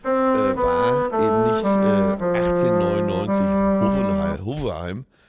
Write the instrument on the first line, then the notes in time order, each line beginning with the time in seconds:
bassoon
0.04 C4
0.55 B3
1.11 A3
1.62 G3
2.19 F3
3.26 G3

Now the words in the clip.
äh, war eben nicht äh, 1899 Hoffenheim, Hoffenheim